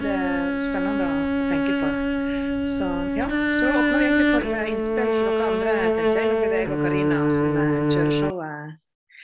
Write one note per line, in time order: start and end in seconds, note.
0.00 3.29 C#4
3.29 4.40 D4
4.42 6.65 A3
6.66 8.30 D3